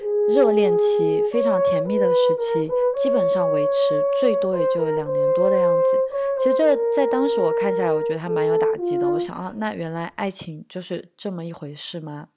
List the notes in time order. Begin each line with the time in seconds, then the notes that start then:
0.00 G#4
1.31 C#5
1.85 B4
2.37 A#4
2.68 B4
2.93 C#5
4.52 C5
4.78 A#4
5.05 C5
6.11 C#5
6.37 C5
6.61 A#4
8.26 A4
8.77 F4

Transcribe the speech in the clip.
热恋期非常甜蜜的时期，基本上维持最多也就两年多的样子。其实这在当时我看下来，我觉得还蛮有打击的。我想啊，那原来爱情就是这么一回事吗？